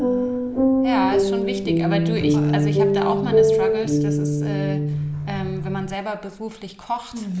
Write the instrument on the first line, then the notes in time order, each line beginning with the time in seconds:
tuba
0.00 B3
0.56 C4
1.10 G3
1.65 E3
2.20 D3
2.73 G3
3.30 A3
3.84 D3